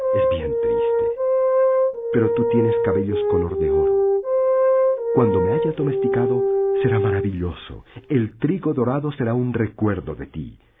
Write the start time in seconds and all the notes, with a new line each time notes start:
0.00 C5
0.40 A#4
1.16 C5
1.94 A#4
3.07 G#4
3.46 G4
4.23 C5
4.97 A#4
5.77 G4